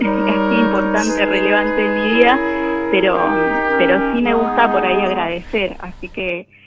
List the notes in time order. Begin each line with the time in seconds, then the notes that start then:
0.00 G3 D#4 A#4 C#5
1.03 G#3 G#4 B4
2.08 C#3 E4 A#4
3.14 D#3 D#4 G4
3.68 C#4
4.20 G#3 B3 D#4 G#4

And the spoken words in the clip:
así importante, relevante de mi vida, pero pero sí me gusta por ahí agradecer, así que